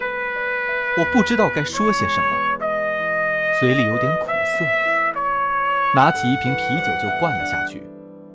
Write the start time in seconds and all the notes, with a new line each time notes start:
0.00 B4
1.73 C#5
2.60 D#5
4.27 E5
5.14 C#5
5.98 F#5